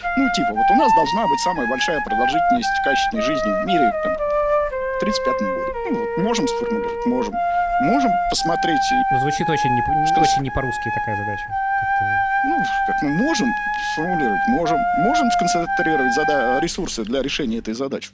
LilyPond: \new Staff \with { instrumentName = "flute" } { \time 4/4 \tempo 4 = 115 f''4 g''8 a''8 ais''4 gis''4 | g''8 f''8 g''4 dis''4 f''8 dis''8 | d''4 c''2 ais'4~ | ais'2 f''2 |
g''2 gis''4 g''4 | gis''2 g''2~ | g''4 gis''2 g''4 | f''2 g''2 | }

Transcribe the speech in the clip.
Ну, типа, вот у нас должна быть самая большая продолжительность качественной жизни в мире, там, 1935 году. Ну, вот можем сформулировать, можем. Можем посмотреть. И... Ну, звучит очень не, не, очень не по-русски такая задача. Как-то... Ну, как, ну, можем сформулировать, можем. Можем сконцентрировать зада- ресурсы для решения этой задачи.